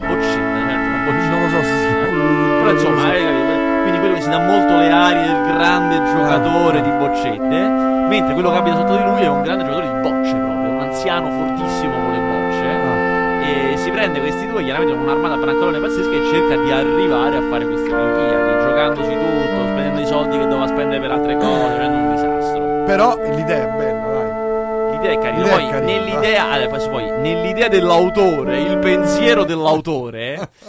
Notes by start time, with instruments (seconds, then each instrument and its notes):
0.00 bassoon A2, clarinet C#4, oboe A4, flute E5
1.06 bassoon A3
2.09 bassoon D4, clarinet F4, flute D5
3.15 bassoon C#4, clarinet E4, flute E5
4.19 bassoon D4, clarinet D4, flute F5
5.25 bassoon B3, oboe G4, flute G5
6.29 flute F5
7.35 bassoon C4, clarinet C4, flute E5
8.39 clarinet G3, bassoon B3, flute F5
9.44 bassoon C4, clarinet C4, flute E5
10.52 bassoon C3
11.56 bassoon F3, oboe A4, flute F5
14.73 bassoon A#3, clarinet D4, oboe A#4
17.90 oboe F4, flute D5
18.95 bassoon A3, oboe A#4, flute E5
19.48 bassoon G3
19.98 bassoon A3, clarinet C#4, oboe A4
21.03 bassoon D3, clarinet D4, flute F#5
23.16 bassoon A3, clarinet C#4, flute E5
28.41 bassoon F#3, clarinet D4, flute D5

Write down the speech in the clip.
Boccetta, c'è ragione, boccetta. Non lo so se si Eh. chiama proprio Però insomma, così. hai capito? Quindi quello che si dà molto le arie del grande giocatore Ah, ah. di boccette, mentre quello che abita sotto di lui è un grande giocatore di bocce proprio, è un anziano fortissimo con le bocce. Ah, E si prende questi due, chiaramente con un'armata brancolone pazzesca, e cerca di arrivare a fare queste Olimpiadi, giocandosi tutto, spendendo i soldi che doveva spendere per altre cose, facendo un disastro. però l'idea è bella, dai. L'idea è carina. L'idea è Poi, carina, nell'idea, allora, poi, poi, nell'idea dell'autore, il pensiero dell'autore